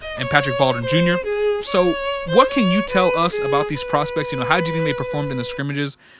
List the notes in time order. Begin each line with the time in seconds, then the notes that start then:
0.01 D#5
0.20 C#5
0.82 C5
1.23 G#4
1.65 C#5
2.27 C5
2.48 C#5
2.88 B4
3.31 G#4
3.73 B4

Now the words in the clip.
and Patrick Baldwin Jr. So what can you tell us about these prospects? You know how do you think they performed in the scrimmages?